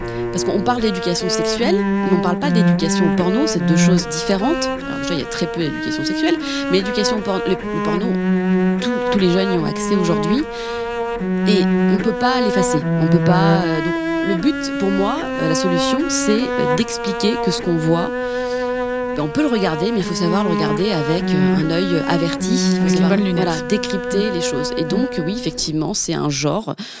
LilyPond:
\new Staff \with { instrumentName = "cello" } { \time 4/4 \tempo 4 = 75 ais,4 ais8 a8 g4 f8 g8 | a8 f8 ais8 c'8 cis'8 ais8 dis'4 | cis'8 b8 ais8 gis8 fis4 b8 ais8 | gis4 ais4 fis4 b4 |
e4 e'4 cis'4 c'4 | cis'8 b8 ais4 b2 | ais4 gis4 ais8 fis8 cis'4 | fis4 b2. | }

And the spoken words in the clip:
Parce qu'on parle d'éducation sexuelle, mais on ne parle pas d'éducation au porno, c'est deux choses différentes. Alors déjà, il y a très peu d'éducation sexuelle, mais l'éducation porno, le porno, tous les jeunes y ont accès aujourd'hui, et on ne peut pas l'effacer. On peut pas. Euh, donc, le but, pour moi, euh, la solution, c'est d'expliquer que ce qu'on voit, ben, on peut le regarder, mais il faut savoir le regarder avec euh, un œil euh, averti. avec les bonnes lunettes. Voilà, décrypter mm. les choses. Et donc, mm. oui, effectivement, c'est un genre